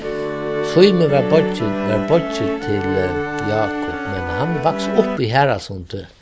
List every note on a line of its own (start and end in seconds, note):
0.00 1.03 D3
0.00 1.04 A3
0.00 1.06 F#4
0.00 1.56 D5
1.06 1.57 F#3
1.06 2.09 D4
1.06 1.57 A4
1.57 2.09 G3
1.57 2.09 B4
1.57 2.59 E5
2.09 2.61 A3
2.09 2.60 C#4
2.09 4.15 A4
2.59 3.65 D3
2.59 4.67 D4
2.59 4.66 F#5
3.65 3.90 D4
3.90 4.16 C#4
4.15 4.44 B3
4.15 5.17 B4
4.45 4.67 A3
4.67 5.17 G3
4.67 4.95 C#4
4.67 5.17 E5
4.95 5.17 B3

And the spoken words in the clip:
Søymen var bodget, var bodget til uh, Jakob, men han vaks opp i Herasund,